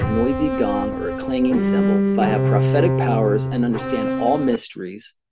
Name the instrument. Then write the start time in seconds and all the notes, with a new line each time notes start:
double bass
0.00 C4
1.54 G3
2.24 C3
3.78 C4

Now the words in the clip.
a noisy gong or a clanging cymbal. If I have prophetic powers and understand all mysteries